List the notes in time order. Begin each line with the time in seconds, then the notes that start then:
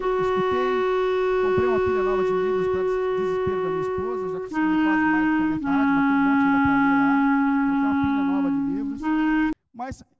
0.00 F#4
4.50 D#4
5.60 C#4
8.99 D#4